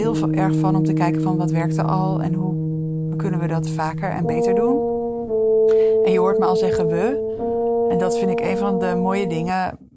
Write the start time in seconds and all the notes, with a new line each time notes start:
0.00 D#3
4.23 A#3
5.27 A3
7.38 A#3